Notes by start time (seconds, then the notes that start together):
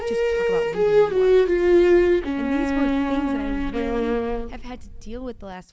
0.00 A#4
0.73 G#4
1.11 F#4
1.47 F4
2.23 C#4
3.73 A#3